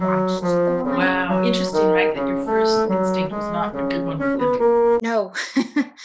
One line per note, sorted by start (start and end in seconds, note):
0.00 0.41 F#3
0.41 0.83 F3
0.83 1.26 C#3
1.28 1.71 F#3
1.72 2.14 D#3
2.14 2.45 C#3
2.45 2.87 A3
2.87 3.29 F#3
3.29 3.72 G#3
3.72 4.14 C#3
4.19 4.37 C#4
4.37 4.58 B3
4.58 5.00 A#3